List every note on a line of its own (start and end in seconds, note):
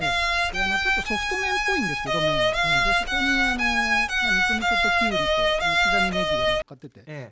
0.00 0.51 F5
0.53 1.04 G5
1.05 2.06 G#5
2.06 2.53 D#5
2.53 3.04 F5
3.06 3.57 F#5
3.58 4.08 G#5
4.08 4.59 F#5
4.61 5.11 F5
5.11 5.60 D#5
5.60 6.11 F5
6.12 6.62 D#5